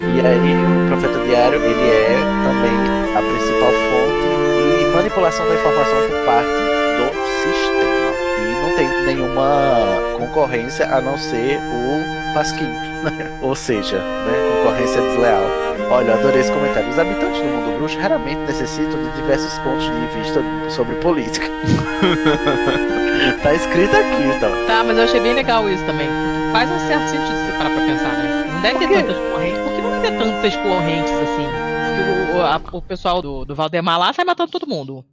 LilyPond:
<<
  \new Staff \with { instrumentName = "violin" } { \time 4/4 \tempo 4 = 59 a'4 d''2 cis''4 | d''4 e''4 f''4 g''4 | a''4 d''4 g''2~ | g''4. dis''2 f''8~ |
f''4. g''2~ g''8~ | g''4. gis''4 g''8 gis''4~ | gis''8 g''16 gis''16 g''2.~ | g''4 f''2 g''4 | }
  \new Staff \with { instrumentName = "violin" } { \time 4/4 f'2 ais'4 a'4~ | a'4 cis''4 d''4 c''4~ | c''4 ais'2.~ | ais'2 a'8 g'4 c''8~ |
c''8 ais'2.~ ais'8~ | ais'2. c''4 | d''4 ais'2. | c''2 ais'2 | }
  \new Staff \with { instrumentName = "viola" } { \time 4/4 c'4 d'4 e'2 | f'4 a'2 g'4 | f'2 dis'2~ | dis'1~ |
dis'8 d'4 dis'2~ dis'8~ | dis'2 f'4 dis'4 | f'4 dis'2.~ | dis'2 d'4 ais4 | }
  \new Staff \with { instrumentName = "cello" } { \time 4/4 f4 ais8 a8 g4 a4 | d4 a4 d'4 e'4 | f'4 ais4 dis2~ | dis4. c'4. ais8 gis8~ |
gis8 ais4 dis2~ dis8~ | dis4 dis'4 d'4 c'4 | ais4 dis2 dis'8 d'8 | c'8 ais8 gis4 ais4 dis4 | }
>>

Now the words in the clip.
Uhum. E aí o Profeta Diário, ele é também a principal fonte de manipulação da informação por parte do sistema. E não tem nenhuma concorrência a não ser o Pasquim, né? Ou seja, né, concorrência desleal. Olha, eu adorei esse comentário. Os habitantes do mundo bruxo raramente necessitam de diversos pontos de vista sobre política. tá escrito aqui, então. Tá, mas eu achei bem legal isso também, porque faz um certo sentido você parar pra pensar, né? Não deve Por ter quê? tantas correntes. Porque não deve ter tantas correntes assim. Porque o, o, a- o pessoal do, do Valdemar lá sai matando todo mundo.